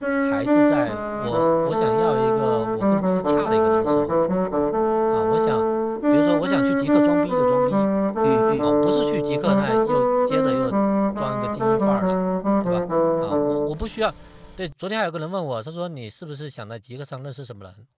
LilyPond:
\new Staff \with { instrumentName = "bassoon" } { \time 4/4 \tempo 4 = 140 cis'4 d'4 gis4 e4 | a2~ a8 g8 fis8 d8 | a4 d8 e8 fis8 d8 a4~ | a2 d'4 cis'4 |
d'4 b4 g4 a4 | d2 g8 a8 b4 | c'4 g4 gis4 a8 g8 | fis4 g8 f8 e4 d4 | }